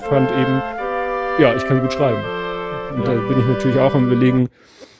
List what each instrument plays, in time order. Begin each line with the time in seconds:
0.00 bassoon A3, clarinet A4, oboe C5, flute F5
0.77 bassoon B3, clarinet G4, oboe D5
1.47 bassoon C4, flute E5
1.82 oboe C5
2.21 bassoon F3, clarinet A4, flute D5
2.95 bassoon G3, clarinet G4, oboe B4